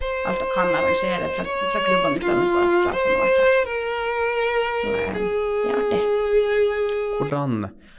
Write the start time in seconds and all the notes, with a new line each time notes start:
0.00 C5
1.44 C#5
2.22 F4
2.92 C5
3.65 A#4
5.13 G#4